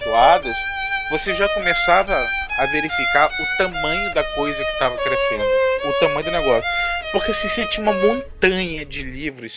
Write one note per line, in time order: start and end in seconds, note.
0.00 0.41 D5
0.42 1.25 G5
1.26 1.62 D#5
1.62 2.03 F5
2.07 2.48 G5
2.48 2.89 G#5
2.89 3.29 F5
3.29 3.71 F#5
3.73 4.14 F5
4.15 4.97 D#5
4.97 5.37 C#5
5.37 5.78 C5
5.79 6.20 C#5
6.22 6.62 D#5
6.62 7.02 F5
7.02 7.85 D#5
7.85 8.27 C#5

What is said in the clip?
doadas, você já começava a verificar o tamanho da coisa que estava crescendo. O tamanho do negócio. Porque se tinha uma montanha de livros